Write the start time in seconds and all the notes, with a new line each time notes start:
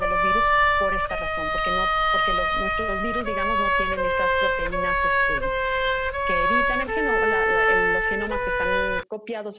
0.00 D5
1.08 D#5
3.24 C#5
3.96 C5
4.71 C#5
5.41 C5
6.12 C#5
6.87 A4
8.29 B4